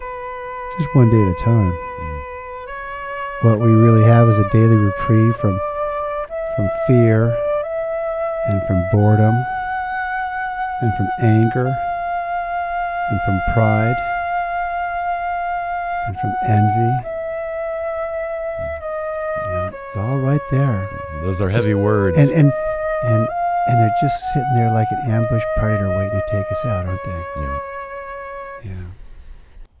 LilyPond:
\new Staff \with { instrumentName = "flute" } { \time 4/4 \tempo 4 = 67 b'2. cis''4 | d''4 cis''4 d''4 e''4 | d''8 e''4. fis''2~ | fis''4 f''2.~ |
f''2 fis''4 e''4~ | e''4 dis''4 cis''2 | b'4 dis''4 f''4 fis''4 | dis''2 cis''2 | }